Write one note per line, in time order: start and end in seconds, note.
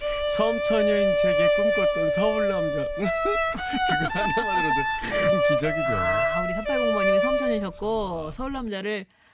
0.00 3.03 D5
3.03 3.55 E5
3.58 4.09 F#5
4.09 5.11 A5
5.11 5.62 D5
5.62 6.65 E5
6.65 7.67 D5